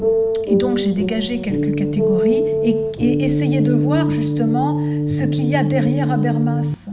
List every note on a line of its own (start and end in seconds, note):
0.00 0.46 A3
0.46 0.96 G3
0.98 1.48 F#3
1.49 1.96 D3
1.96 2.96 A3
2.99 6.74 D3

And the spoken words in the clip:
et, donc j'ai dégagé quelques catégories et essayé de voir justement ce qu'il y a derrière Habermas.